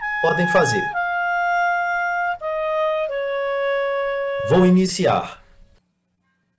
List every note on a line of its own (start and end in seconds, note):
0.00 0.93 G#5
0.93 2.36 F5
2.40 3.08 D#5
3.08 4.75 C#5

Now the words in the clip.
podem fazer. Vou iniciar.